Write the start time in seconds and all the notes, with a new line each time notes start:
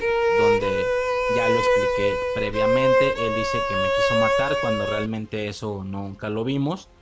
0.00 A#4
0.60 B4
2.53 C5
3.15 C#5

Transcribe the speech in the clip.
Donde ya lo expliqué previamente. Él dice que me quiso matar cuando realmente eso nunca lo vimos.